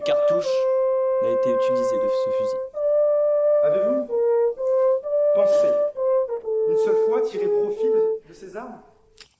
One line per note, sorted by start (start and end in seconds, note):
0.00 0.44 D5
0.44 2.73 C5
2.73 4.09 D5
4.09 4.54 A#4
4.57 5.02 C5
5.03 5.94 D5
5.95 6.28 C5
6.28 6.40 A#4
6.43 7.32 A4
7.32 7.76 G#4
7.76 8.22 A4